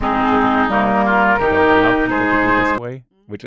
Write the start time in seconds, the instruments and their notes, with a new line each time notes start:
0.00 bassoon G#3, clarinet C4, oboe D#4, flute G#4
0.68 bassoon G3, clarinet A#3, flute A#4
1.05 oboe F4
1.39 bassoon D#3, clarinet D#4, oboe G4
2.09 bassoon G#3, oboe G#4, flute C5